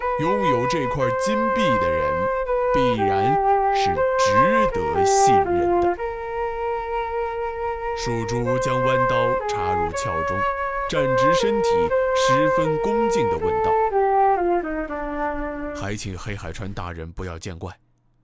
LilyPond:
\new Staff \with { instrumentName = "flute" } { \time 4/4 \tempo 4 = 121 b'2 c''2~ | c''4 b'4 g'2 | c''4. ais'8 g'4 f'4 | ais'1~ |
ais'4 c''2 gis'4 | cis''2 c''4 ais'4 | c''4. ais'4. a'4 | g'4 f'8 dis'8 d'2 | }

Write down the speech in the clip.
拥有这块金币的人，必然。是值得信任的。树珠将弯刀插入鞘中，站直身体，十分恭敬地问道：“还请黑海川大人不要见怪。